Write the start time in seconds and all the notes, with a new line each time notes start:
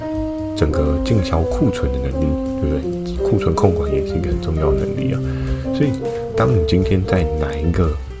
0.00 D#4
0.71 C4
1.41 B3
2.12 C4
2.82 F3
3.18 G3
3.53 G#3
3.88 G3
4.21 F3
4.61 G3
4.95 C3
5.64 C4
6.01 A#3
6.31 A3
7.04 A#3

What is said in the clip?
整个进销库存的能力，对不对？库存控管也是一个很重要的能力啊。所以，当你今天在哪一个